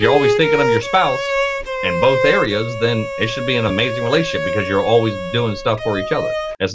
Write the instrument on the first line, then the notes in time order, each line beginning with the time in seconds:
violin
0.00 G#4
0.39 A#4
0.81 C#5
1.65 C5
2.48 C#5
5.78 D#5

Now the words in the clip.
you're always thinking of your spouse in both areas, then it should be an amazing relationship because you're always doing stuff for each other. It's